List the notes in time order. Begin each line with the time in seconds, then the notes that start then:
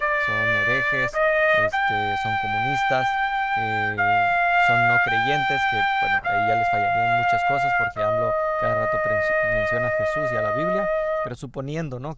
0.00 D5
1.13 D#5
1.72 G5
3.97 F5
5.07 G5
6.24 F5
7.96 D#5